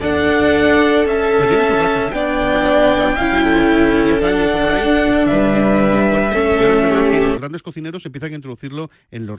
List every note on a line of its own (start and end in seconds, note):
0.00 1.05 D4
0.00 2.11 A4
0.00 1.05 D5
0.00 1.06 F#5
1.05 2.11 C#4
1.05 2.12 E5
1.05 2.10 A5
2.10 3.17 B3
2.10 3.18 D4
2.10 3.15 D5
2.10 4.21 G5
3.15 4.22 C#4
3.15 4.20 E4
3.15 3.42 F5
3.44 5.28 A4
4.20 6.30 D4
4.20 5.27 D4
4.20 5.26 F#5
5.26 6.35 G3
5.26 6.32 B4
5.26 7.37 E5
6.32 7.38 A3
6.32 7.38 C#4
6.32 6.84 A4
6.88 7.38 G4